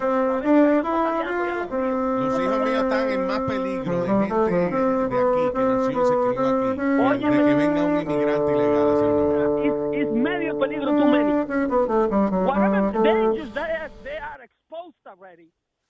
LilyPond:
\new Staff \with { instrumentName = "bassoon" } { \time 4/4 \tempo 4 = 144 c'4 d'4 e'4 f'4 | c'1~ | c'4~ c'16 f8 g8 a8 f8 c'8.~ | c'16 b4 c'4 b4 c'8.~ |
c'16 cis'4 d'2 d8.~ | d1~ | d2 d'4. cis'8 | b8 a8 g8 fis8 g4 a4 | }